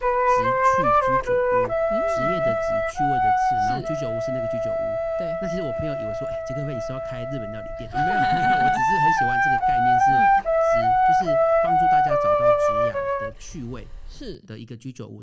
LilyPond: \new Staff \with { instrumentName = "flute" } { \time 4/4 \tempo 4 = 144 b'4 c''4 d''8 c''8 b'4 | e''2. fis''4~ | fis''4 e''2.~ | e''1~ |
e''2. fis''4~ | fis''4 a''4 g''4 fis''4 | g''4 e''4 fis''4 e''4 | fis''4 d''2 cis''4 | }